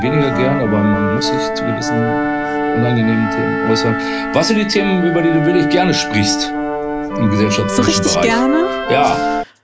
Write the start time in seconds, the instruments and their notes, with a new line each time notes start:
0.00 bassoon A3, clarinet C#4, oboe A4, flute E5
0.30 bassoon G3
0.61 bassoon F#3, clarinet D4, flute D5
0.90 bassoon D3
1.21 bassoon A3, flute E5
1.50 clarinet C#4
1.79 bassoon D3, clarinet D4, flute F#5
2.96 bassoon A3, clarinet C#4, flute E5
4.73 bassoon D4, clarinet D4, flute F#5
6.52 bassoon D3
7.09 bassoon G3, oboe B4, flute D5
7.69 clarinet G4
8.27 bassoon C4, oboe C5, flute E5
8.84 bassoon A3, clarinet C4, flute F5
9.12 clarinet D4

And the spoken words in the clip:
weniger gern, aber man muss sich zu gewissen äh, unangenehmen Themen äußern. Was sind die Themen, über die du wirklich gerne sprichst im gesellschaftlichen so richtig gerne? Ja.